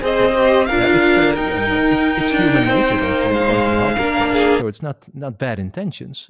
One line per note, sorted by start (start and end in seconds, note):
0.00 0.68 C4
0.00 0.33 G#4
0.00 0.66 C5
0.00 0.66 D#5
0.36 0.69 G4
0.66 1.35 D4
0.66 1.35 F4
0.66 2.64 A#4
0.66 1.32 F5
1.35 2.30 D#4
1.35 3.99 D#4
1.35 3.33 G5
2.30 2.63 D4
2.64 2.98 C4
2.64 3.96 C5
2.99 3.30 A#3
3.30 3.96 G#3
3.30 4.62 F5
3.96 4.62 A#3
3.96 4.62 D4
3.96 4.29 A#4
4.32 4.62 G#4